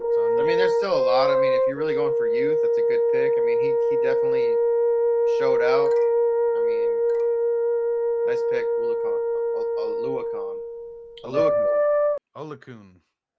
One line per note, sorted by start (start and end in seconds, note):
0.00 0.87 A#4
0.88 1.75 C5
1.76 11.32 A#4
11.32 12.18 D5